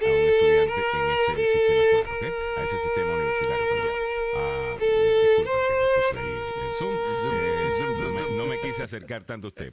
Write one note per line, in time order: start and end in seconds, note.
0.00 0.67 A4
0.67 1.35 A#4
1.36 2.04 A4
2.05 4.77 A#4
4.79 5.45 A4
5.45 6.13 C5
6.14 8.85 A#4